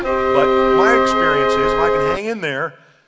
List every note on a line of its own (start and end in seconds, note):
0.00 2.14 C4
0.00 1.09 G4
0.00 2.17 C5
0.00 2.17 D#5
1.09 2.16 G#4